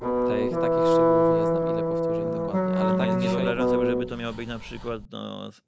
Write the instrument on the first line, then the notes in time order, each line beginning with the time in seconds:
bassoon
0.00 B2
0.50 E3
2.52 F#3
3.55 B2